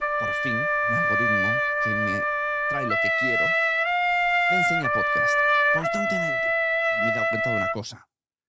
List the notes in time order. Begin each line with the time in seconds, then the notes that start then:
0.00 D5
2.89 E5
3.85 F5
4.83 D5
5.82 E5